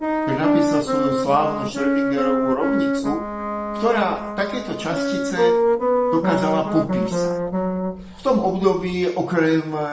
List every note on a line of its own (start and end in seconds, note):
0.00 0.41 D#4
0.41 0.84 D4
0.86 1.27 C4
1.27 1.71 G#3
1.74 2.15 C#4
2.15 2.57 C4
2.57 3.01 C#4
3.04 4.89 G#3
4.89 5.33 C#4
5.36 5.78 A#3
5.78 6.21 B3
6.21 6.64 F#3
6.64 6.85 G#3
6.87 7.09 F#3
7.10 7.51 F3
7.51 7.94 F#3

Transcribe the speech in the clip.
ktorý napísal svoju slávnu Schrödingerovú rovnicu, ktorá takéto častice dokázala popísať. V tom období okrem